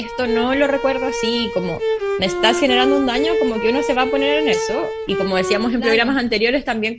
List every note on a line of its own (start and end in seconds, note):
0.00 0.22 A#4
0.25 0.47 A4
0.49 1.78 A#4
1.78 1.99 A4
1.99 2.21 G4
2.24 2.66 F4
2.66 3.10 G4
3.13 3.53 A4
3.53 3.97 A#4
3.97 5.08 A4
5.08 5.30 G4
5.31 5.76 F#4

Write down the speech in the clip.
esto no lo recuerdo así, como me estás generando un daño, como que uno se va a poner en eso y como decíamos en programas anteriores también